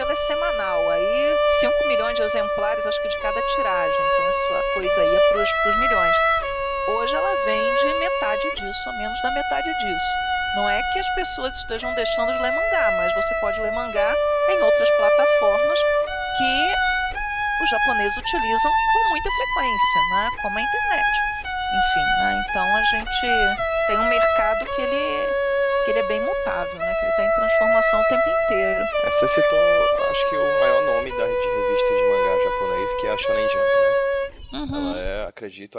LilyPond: \new Staff \with { instrumentName = "violin" } { \time 4/4 \tempo 4 = 56 d''2. cis''4~ | cis''8 d''8 e''4 cis''2 | fis''2. e''4~ | e''4 d''2 fis''4 |
gis''4 a''4 b''4 gis''4 | fis''4 gis''8 fis''8 e''4 cis''4~ | cis''4 e''2 d''4 | cis''4 b'2 cis''4 | }